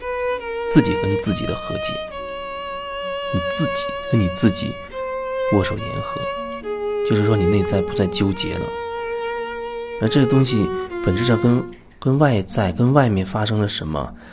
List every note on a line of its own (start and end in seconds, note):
0.00 0.39 B4
0.39 1.25 A#4
1.25 2.10 D#5
2.10 4.89 C#5
4.91 5.76 C5
5.77 6.62 C#5
6.62 8.32 G#4
8.32 10.03 A#4
10.03 10.46 G#4
10.48 10.89 F#4
10.89 11.75 F4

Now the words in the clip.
自己跟自己的和解，你自己跟你自己握手言和，就是说你内在不再纠结了。而这个东西本质上跟跟外在、跟外面发生了什么，